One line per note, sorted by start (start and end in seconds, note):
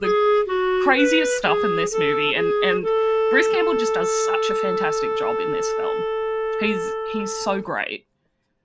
0.02 0.46 G#4
0.46 0.93 F#4
0.94 1.42 B4
1.43 1.90 G#4
1.90 2.34 A4
2.34 2.81 G#4
2.81 7.65 A4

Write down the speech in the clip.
the craziest stuff in this movie, and and Bruce Campbell just does such a fantastic job in this film. He's he's so great.